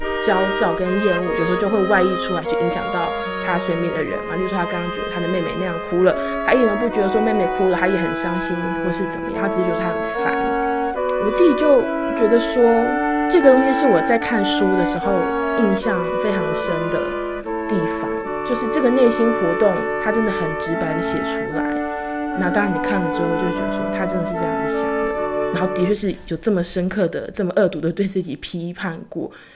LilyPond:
<<
  \new Staff \with { instrumentName = "flute" } { \time 4/4 \tempo 4 = 74 dis''2. f''4 | dis''2.~ dis''8 e''8~ | e''8 fis''4 gis''2 e''8~ | e''8 fis''4 d''4 e''4 fis''8~ |
fis''8 g''4 fis''4. e''8 d''8~ | d''4. cis''4 d''4.~ | d''4. e''4 fis''4.~ | fis''4 e''4. d''4. | }
  \new Staff \with { instrumentName = "oboe" } { \time 4/4 ais'4 c''8 cis''8 dis''4 cis''4~ | cis''4 c''2~ c''8 cis''8~ | cis''8 b'2. cis''8~ | cis''4. b'4. a'4~ |
a'2 b'8 cis''4 b'8~ | b'4. a'2~ a'8~ | a'1 | b'2 a'2 | }
  \new Staff \with { instrumentName = "clarinet" } { \time 4/4 g'4 gis'2 ais'4~ | ais'4 gis'2.~ | gis'8 fis'4 e'2~ e'8~ | e'8 cis'4 fis'4 e'4 d'8~ |
d'8 e'4 d'4 cis'4 fis'8~ | fis'8 f'4 e'4 fis'4.~ | fis'4. cis'4 d'4.~ | d'2 cis'4 fis'4 | }
  \new Staff \with { instrumentName = "bassoon" } { \time 4/4 dis'4 gis8 ais8 c'4 ais8 gis8 | fis4 gis2~ gis8 cis'8 | dis'4. e'4 e4 a8~ | a8 ais4 b4 cis'4 d'8~ |
d'8 cis'4 d'4 ais4 b8 | a8 gis4 a4 d4.~ | d4. a4 d'4 cis'8 | b8 a8 g4 a4 d4 | }
>>